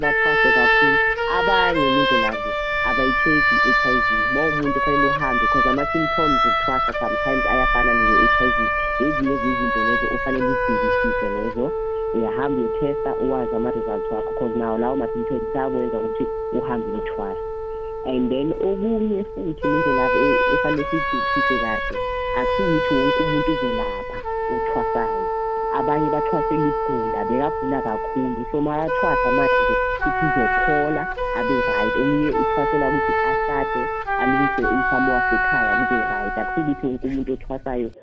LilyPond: \new Staff \with { instrumentName = "oboe" } { \time 4/4 \tempo 4 = 52 a'4 ais'8 c''8 d''2 | cis''8 d''8 e''4 d''2 | cis''4 b'4 a'2~ | a'1~ |
a'4 b'4 cis''4 b'4~ | b'4 a'2.~ | a'4 b'4 fis'4 b'4 | a'4. g'8 fis'2 | }